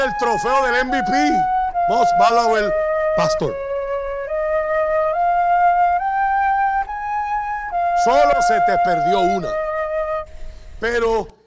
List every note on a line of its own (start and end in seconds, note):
0.00 0.86 G#5
0.86 1.71 F#5
1.72 2.53 F5
2.53 3.39 D#5
3.44 4.27 C#5
4.27 5.13 D#5
5.13 5.98 F5
5.98 6.84 G5
6.86 7.71 G#5
7.71 9.40 F5
9.40 10.25 D#5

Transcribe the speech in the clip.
el trofeo del MVP, Most Valuable Pastor. Solo se te perdió una. Pero